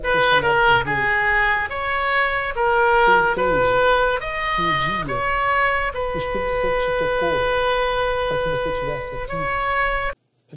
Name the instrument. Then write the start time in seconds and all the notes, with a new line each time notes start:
oboe
0.03 B4
0.41 A#4
0.85 G#4
1.69 C#5
2.55 A#4
3.36 B4
4.20 D#5
5.07 C#5
5.94 B4
9.28 C#5